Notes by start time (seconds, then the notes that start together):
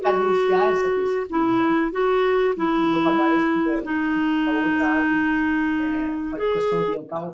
0.00 F#4
1.29 E4
1.91 F#4
2.56 E4
3.83 D#4
6.36 G#4